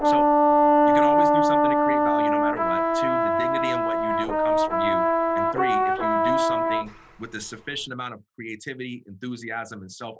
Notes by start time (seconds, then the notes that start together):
0.00 D4
2.56 E4
4.29 D#4
4.70 E4
5.57 F#4
5.99 E4